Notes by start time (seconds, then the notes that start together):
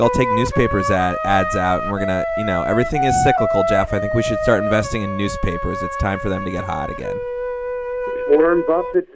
0.01 B4
0.51 C#5
0.97 D#5
1.95 E5
2.92 F#5
3.37 E5
3.87 D#5
4.82 C#5
7.02 B4